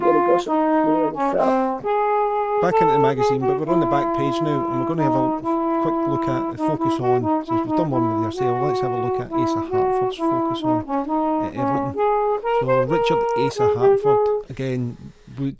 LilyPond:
\new Staff \with { instrumentName = "saxophone" } { \time 4/4 \tempo 4 = 133 f'4 dis'4. cis'8 c'4 | gis'2 a'4 gis'8 fis'8 | e'2. dis'4 | e'2~ e'8 dis'8 e'8 fis'8 |
dis'8 e'8 dis'8 e'4 fis'4.~ | fis'8 e'4 fis'4 e'4 dis'8 | cis'8 dis'4 cis'4 gis'4 ais'8 | c''8 ais'4. gis'8 g'8 gis'4 | }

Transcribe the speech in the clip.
you any gossip, you know, any crap. Back into the magazine, but we're on the back page now, and we're going to have a quick look at focus on since we've done one with yourself. Let's have a look at Asa Hartford's focus on at Everton. So Richard Asa Hartford again. We,